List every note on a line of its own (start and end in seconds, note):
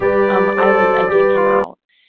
0.00 0.81 G3
0.00 0.55 G4
0.00 0.56 B4
0.00 1.64 D5
0.56 1.08 A4
0.56 1.11 C5
0.82 1.10 F#3
1.08 1.64 G3
1.08 1.36 G4
1.08 1.64 B4
1.36 1.63 F4